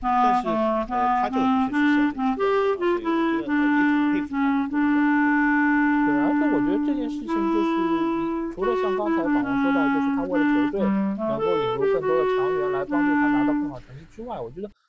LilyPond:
\new Staff \with { instrumentName = "clarinet" } { \time 4/4 \tempo 4 = 140 b4 a4 b4 c'4 | d'4 c'8 g'4 f'8 e'4 | d'2 cis'4 d'4~ | d'1~ |
d'4 e'2. | fis'4 e'8 d'8 cis'2 | d'4 g4 a8 a'4 g'8 | fis'2 d'2 | }